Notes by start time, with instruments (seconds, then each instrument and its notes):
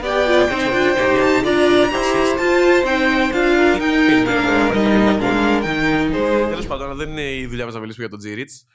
0.00 cello B3, viola G4, violin D5 G5
0.26 viola F4
0.49 cello C4, viola D#4, violin C5
0.72 cello D4, viola F4
0.97 cello D#4, viola G4
1.20 violin A5
1.42 cello D4, viola F4, violin D5 A#5
1.91 cello E4, viola G4, violin C5
2.36 cello F4, viola F4, violin A5
2.83 cello C4, viola D#4, violin G5
3.32 cello D4, viola F4, violin F5
3.56 violin A#4
3.78 viola D#4, cello D#4, violin G5
4.25 cello A#3, viola D4, violin F5
4.48 cello G#3
4.73 cello G3, viola D#4, violin D#5
5.19 cello G#3, viola D4, violin F5
5.61 cello D#3, viola D#4, violin G5
6.10 cello G#3, violin G#4 C5